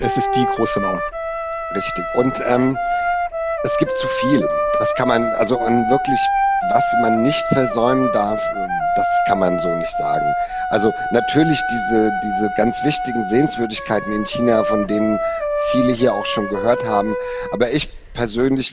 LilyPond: \new Staff \with { instrumentName = "flute" } { \time 4/4 \tempo 4 = 109 g'4 d''4 e''2~ | e''4 f''4 e''8 d''8 c''4 | d''4 e''4 fis''4 g''4 | f''4 e''4 d''4 e''8 f''16 g''16 |
f''4 e''4 f''4 fis''4~ | fis''1~ | fis''4 cis''4 d''4 e''4 | d''4 cis''4 b'2 | }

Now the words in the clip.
es ist die große Mauer. Richtig. Und ähm, es gibt zu viel. Das kann man, also an wirklich was man nicht versäumen darf, das kann man so nicht sagen. Also natürlich diese, diese ganz wichtigen Sehenswürdigkeiten in China, von denen viele hier auch schon gehört haben. Aber ich persönlich,